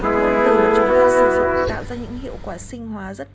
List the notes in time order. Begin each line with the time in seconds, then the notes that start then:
0.00 G#3 B3 E4 G#4
0.42 A3
0.87 B3 F#4